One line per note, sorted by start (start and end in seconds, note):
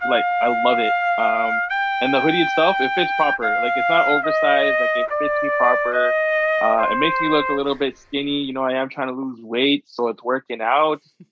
0.00 1.69 F5
1.69 3.38 G5
3.41 4.23 F5
4.23 5.07 D#5
5.09 5.92 D5
5.92 6.77 D#5
6.78 7.62 C5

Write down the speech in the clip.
Like I love it. Um, and the hoodie itself, it fits proper. Like it's not oversized. Like it fits me proper. Uh, it makes me look a little bit skinny. You know, I am trying to lose weight, so it's working out.